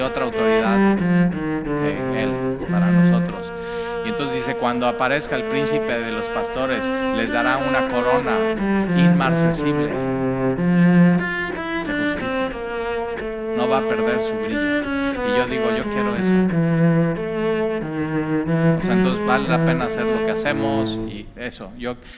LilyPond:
\new Staff \with { instrumentName = "cello" } { \time 4/4 \tempo 4 = 91 ais8 a8 g8 f8 dis8 d8 c4 | f4 ais2. | a4 ais4 c'4 d'8 c'8 | b8 a8 g8 f8 e8 d8 c4 |
f4 f'8 e'8 d'8 c'8 ais4 | a2 d'8 cis'8 b8 a8 | gis8 fis8 e4 a4 dis4 | e8 fis8 gis8 e8 a4 a,4 | }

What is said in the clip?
otra autoridad que Él para nosotros. Y entonces dice, cuando aparezca el príncipe de los pastores, les dará una corona inmarcesible de justicia. No va a perder su brillo. Y yo digo, yo quiero eso. O sea, entonces vale la pena hacer lo que hacemos y eso. Yo,